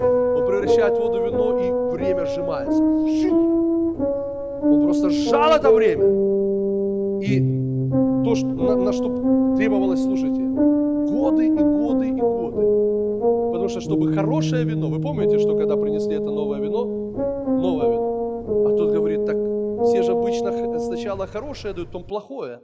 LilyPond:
\new Staff \with { instrumentName = "tuba" } { \time 4/4 \tempo 4 = 91 b4 ais4 b4 cis'4 | dis'4 e'4 cis'4 d'4 | ais8 a8 g2 c4 | c'4 b4 c'2 |
d'4 dis'8 d'8 c'8 ais8 gis4 | ais4 dis2 gis4~ | gis2 cis'8 c'8 ais4 | gis2 ais2 | }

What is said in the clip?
Он превращает воду в вино, и время сжимается. Он просто сжал это время. И то, на, на что требовалось, слушайте, годы и годы и годы. Потому что, чтобы хорошее вино, вы помните, что когда принесли это новое вино, новое вино, а тут говорит, так все же обычно сначала хорошее дают, потом плохое,